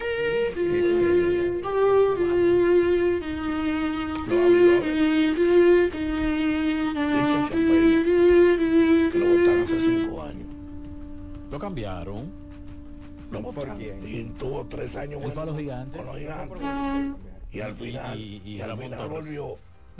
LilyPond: \new Staff \with { instrumentName = "viola" } { \time 4/4 \tempo 4 = 112 ais'4 f'2 g'4 | f'2 dis'2 | f'4 dis'4 f'4 dis'4~ | dis'4 d'4 e'4 f'4 |
e'4 f'4 e'4 d'4~ | d'1~ | d'1~ | d'2. cis'4 | }